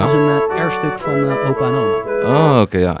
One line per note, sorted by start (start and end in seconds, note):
0.00 0.51 A3
0.00 0.49 E4
0.00 1.00 A4
0.00 0.49 C#5
0.49 1.02 F#3
0.49 1.00 F#4
0.49 1.00 D5
1.00 1.51 G#3
1.00 2.28 E4
1.00 1.51 B4
1.00 1.28 E5
1.28 1.54 D5
1.51 2.03 A3
1.51 2.03 A4
1.51 2.06 C#5
2.04 2.55 G#3
2.04 2.56 B4
2.30 2.55 D4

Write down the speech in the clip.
was een uh, erfstuk van opa en oma. Oh, oké, okay, ja.